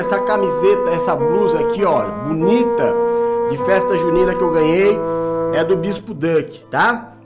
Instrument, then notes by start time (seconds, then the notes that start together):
bassoon
0.00 B3
1.17 A#3
1.76 G#3
2.39 A#3
3.56 B3
4.78 E3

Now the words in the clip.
Essa camiseta, essa blusa aqui, ó, bonita, de festa junina que eu ganhei, é do Bispo Duck, tá?